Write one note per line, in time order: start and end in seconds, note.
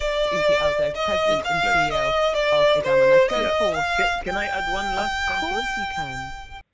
0.00 0.94 D5
0.94 1.42 D#5
1.44 1.90 F5
1.90 2.34 D#5
2.34 2.81 D5
2.84 3.28 C5
3.28 3.74 D#5
3.74 4.21 F5
4.26 6.61 G5